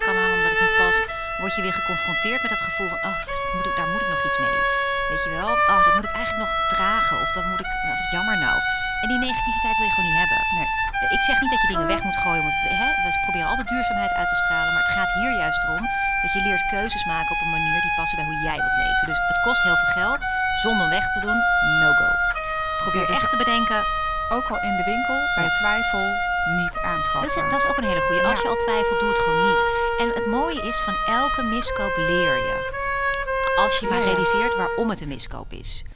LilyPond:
\new Staff \with { instrumentName = "oboe" } { \time 4/4 \tempo 4 = 55 a'4 e''2 cis''4~ | cis''4 d''8 e''4. fis''4~ | fis''8 a''4. g''8 a''16 e'16 g''4~ | g''8 f''2 g''4 gis''8~ |
gis''4 fis''8 f''4 fis''4 f''8~ | f''8 dis''2 f''4.~ | f''8 dis''8 cis''8 c''8 ais'2 | dis''4 c''4 cis''8 c''8 ais'4 | }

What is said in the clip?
kan hangen omdat het niet past, word je weer geconfronteerd met het gevoel van: oh ja, dat moet ik, daar moet ik nog iets mee. Weet je wel? Oh, dat moet ik eigenlijk nog dragen. Of dat moet ik. Wat jammer nou. En die negativiteit wil je gewoon niet hebben. Nee. Ik zeg niet dat je dingen weg moet gooien. Want hè, we proberen altijd duurzaamheid uit te stralen. Maar het gaat hier juist erom dat je leert keuzes maken op een manier die passen bij hoe jij wilt leven. Dus het kost heel veel geld. Zonder weg te doen, no go. Probeer Ja, dus- echt te bedenken. Ook al in de winkel, bij Ja. twijfel, niet aanschaffen. Dat is, dat is ook een hele goede. Als Ja. je al twijfelt, doe het gewoon niet. En het mooie is, van elke miskoop leer je. Als je Ja, maar realiseert waarom het een miskoop is.